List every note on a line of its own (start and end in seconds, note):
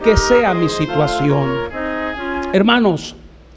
0.00 0.40 D#4
0.00 0.43 G4
0.00 0.44 A#4
0.00 0.86 D#5
0.43 0.85 G#3
0.43 0.85 G#4
0.43 1.28 C5
0.85 1.28 A3
0.85 1.70 F4
0.85 1.27 F5
1.27 1.70 A#3
1.27 1.69 A#4
1.27 1.70 C#5
1.69 2.14 C4
1.69 2.15 D#4
1.69 2.54 G#4
1.69 2.13 D#5
2.13 2.55 C#4
2.13 2.55 F4
2.13 2.55 G#5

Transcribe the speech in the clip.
que sea mi situación. Hermanos,